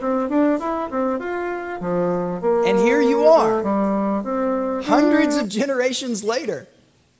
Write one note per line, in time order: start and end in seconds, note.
0.00 0.29 C4
0.29 0.59 D4
0.59 0.90 E4
0.90 1.19 C4
1.19 1.80 F4
1.80 2.40 F3
2.40 3.31 A#3
3.35 3.63 A3
3.63 4.23 G3
4.23 4.84 C4
4.85 5.45 D4